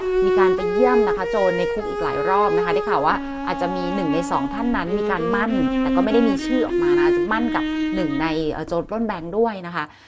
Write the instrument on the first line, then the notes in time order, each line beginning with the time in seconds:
viola
0.00 F#4
0.58 G#4
1.19 A#4
1.78 G#4
3.08 C#4
4.87 G#3
5.17 A#3
5.48 C4
6.08 C#4
6.38 D#4
6.69 F4
7.30 D#4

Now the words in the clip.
มีการไปเยี่ยมนะคะ โจรในคุกอีกหลายรอบนะคะ ได้ข่าวว่าอาจจะมีหนึ่งในสองท่านนั้นมีการมั่นแต่ก็ไม่ได้มีชื่อออกมานะอาจจะมั่นกับหนึ่งในโจรปล้นแบงค์ด้วยนะคะ